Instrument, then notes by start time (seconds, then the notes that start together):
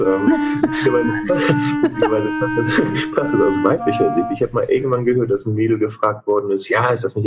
clarinet
0.00 D4
0.63 D#4
1.26 D4
1.90 D#4
3.15 D4
3.75 A#3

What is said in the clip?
Ähm, beziehungsweise passt das, das aus weiblicher Sicht. Ich habe mal irgendwann gehört, dass ein Mädel gefragt worden ist, ja, ist das nicht